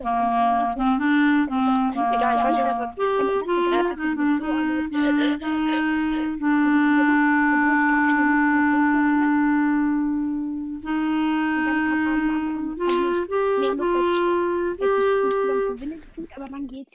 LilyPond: \new Staff \with { instrumentName = "clarinet" } { \time 4/4 \tempo 4 = 122 ais4. c'8 d'4 c'4 | ais2 g'4 f'4 | dis'8 d'8 dis'4 d'4 dis'4~ | dis'4 d'2.~ |
d'1~ | d'2 dis'2~ | dis'2 f'4 g'4 | f'2 g'2 | }